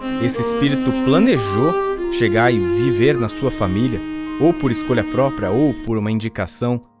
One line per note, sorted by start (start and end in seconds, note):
0.00 0.33 C4
0.34 0.66 A#3
0.66 1.31 C4
1.34 1.97 G4
1.97 3.27 F4
3.28 5.88 D#4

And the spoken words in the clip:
esse espírito planejou chegar e viver na sua família, ou por escolha própria, ou por uma indicação